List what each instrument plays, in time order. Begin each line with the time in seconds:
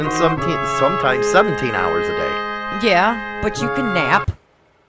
0.00 tuba D#3, trombone F#4, trumpet C5, oboe D#5
0.36 tuba C#3, trombone G#4, trumpet C#5, oboe E5
1.02 tuba G#3, trumpet C5, oboe D#5
3.56 tuba C#3, trumpet C#5, oboe F5